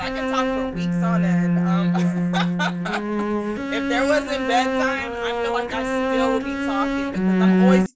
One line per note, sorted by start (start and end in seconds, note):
0.01 0.72 C4
0.73 2.86 F3
2.86 3.56 G#3
3.56 4.26 C#4
4.26 4.97 C4
4.98 5.69 A#3
5.71 6.41 C4
6.41 7.12 C#4
7.14 7.86 F#3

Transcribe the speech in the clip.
I can talk for weeks on end. Um, if there wasn't bedtime, I feel like I still would be talking because I'm always